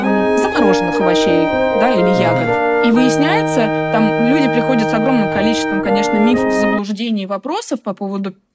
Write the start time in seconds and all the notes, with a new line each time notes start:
0.00 C4 D#4 G#4 G#5
0.52 A#3 D4 A#4
0.98 D#4 G5
1.26 D4
1.48 C4 C5
1.71 A#3
1.95 G#3 F5
2.45 A#3 D4 A#4
2.92 D#3 D#4 G5
5.35 D#4
5.84 A#3 D4 F5
6.10 G#4
6.33 C4 D#4 D#5